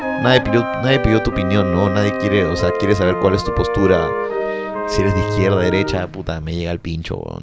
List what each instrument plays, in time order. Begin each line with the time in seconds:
0.00 tuba C4, trombone D#4, horn C5, trumpet G#5
0.21 trombone D4, horn D5
0.43 trombone C4, horn D#5, trumpet G5
0.85 tuba B3, trombone G4, horn D5
1.30 tuba C4, horn C5, trumpet D#5
2.58 tuba A3, trombone F4
3.00 tuba F3, horn A4
3.42 tuba A#3, horn A#4, trumpet D5
3.88 tuba G#3
4.29 tuba G3, trombone D#4, trumpet D#5
4.71 tuba G#3, horn G#4, trumpet C5
5.16 tuba G#2
5.55 tuba D#3, trumpet A#4
5.81 horn G4
5.92 trombone C#4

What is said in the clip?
Nadie pidió, nadie pidió tu opinión, ¿no? Nadie quiere, o sea, quiere saber cuál es tu postura. Si eres de izquierda, derecha, puta, me llega el pincho.